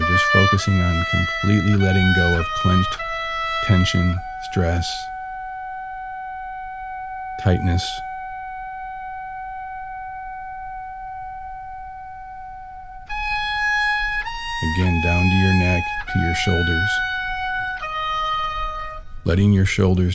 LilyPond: \new Staff \with { instrumentName = "oboe" } { \time 4/4 \tempo 4 = 101 d''4 e''2 fis''4 | dis''4 e''2 fis''4~ | fis''1~ | fis''1~ |
fis''1~ | fis''2 gis''2 | ais''4 gis''2 fis''4~ | fis''2 dis''2 | }